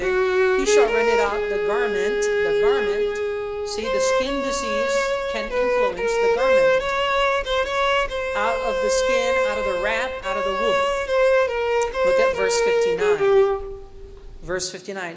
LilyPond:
\new Staff \with { instrumentName = "violin" } { \time 4/4 \tempo 4 = 141 fis'4. gis'8 ais'4 gis'4~ | gis'1~ | gis'4 c''4 cis''2~ | cis''4 b'4 ais'4 c''4 |
cis''4. c''8 cis''4 c''4~ | c''1 | cis''2 c''4 ais'4 | c''4 ais'4. gis'8 g'4 | }